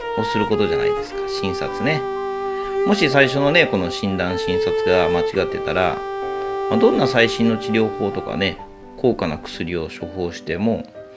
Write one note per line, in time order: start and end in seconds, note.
0.00 0.51 A#4
0.51 1.05 G#4
1.11 4.26 G4
4.26 5.33 A4
5.34 8.56 G4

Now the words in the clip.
をすることじゃないですか。診察ね。もし最初のねこの診断診察が間違ってたらまあ、どんな最新の治療法とかね高価な薬を処方しても